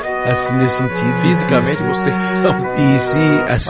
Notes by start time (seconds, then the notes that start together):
0.00 B3 F#4 D#5
0.45 B4
0.88 F3 G#4 C#5
1.73 F#3 F#4 A#4
2.63 B2 B4 D#5
3.06 A#4